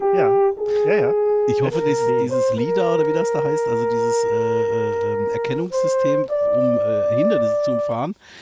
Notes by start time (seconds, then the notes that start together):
0.00 G4
0.57 G#4
1.71 A#4
2.29 C5
2.57 A#4
5.71 C5
6.28 D5